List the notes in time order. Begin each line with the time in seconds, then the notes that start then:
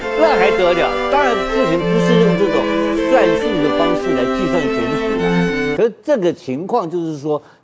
0.00 A3 A4 C5 F5
0.59 B3 G4 D5
1.18 C4 E5
1.49 A4 C5
1.64 A#4
1.78 F3 A4 D5
2.35 G#3 E4 B4
2.96 A3 A4 C5
3.40 B3 D4 D5
3.57 G4
4.00 C4 E5
4.60 A3 A4
5.18 F3 F#5
5.50 D3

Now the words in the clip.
那还得了？当然事情不是用这种算术的方式来计算选举了。可是这个情况就是说，